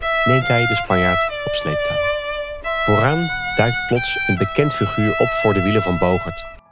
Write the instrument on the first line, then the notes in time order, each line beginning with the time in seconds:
violin
0.01 E5
0.41 F5
0.90 E5
1.29 D5
2.64 E5
3.06 F#5
3.95 G5
4.36 E5